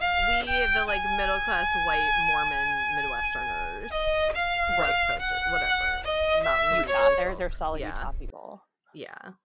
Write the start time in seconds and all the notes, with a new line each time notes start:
0.00 F5
0.46 G5
0.87 G#5
3.90 D#5
4.34 F5
5.19 F#5
6.04 D#5
6.43 E5
6.87 C#5